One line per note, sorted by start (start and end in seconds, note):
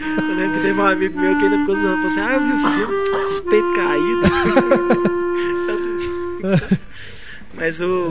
0.00 1.12 D#4
1.13 1.69 D4
1.69 2.26 D#4
2.27 2.84 D4
2.86 3.43 G4
3.43 6.43 F4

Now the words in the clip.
eu lembro que teve um amigo meu que ainda ficou zoando. Falou assim: Ah, eu vi o filme, esse peito caído. Mas o.